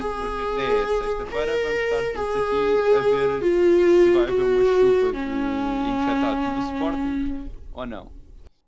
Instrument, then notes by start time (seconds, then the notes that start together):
viola
0.00 G#4
1.31 A#4
2.15 G#4
3.41 F4
4.27 F#4
5.13 C#4